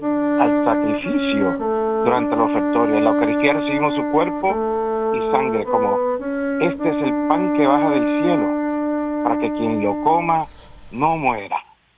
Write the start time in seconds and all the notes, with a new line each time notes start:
0.00 D4
1.02 C#4
1.58 A3
2.14 D4
4.48 A3
5.64 B3
6.18 C#4
6.78 D4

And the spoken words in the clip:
al sacrificio durante el ofertorio. En la Eucaristía recibimos su cuerpo y sangre como este es el pan que baja del cielo para que quien lo coma no muera.